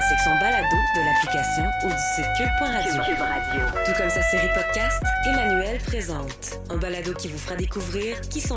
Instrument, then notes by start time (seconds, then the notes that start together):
trumpet
0.00 G5
0.62 A5
1.26 F#5
3.74 E5
5.02 F#5